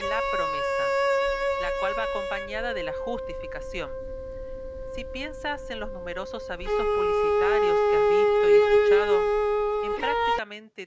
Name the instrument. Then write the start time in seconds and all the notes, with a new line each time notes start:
violin
0.00 C#5
2.49 C5
6.65 G#4
10.00 A#4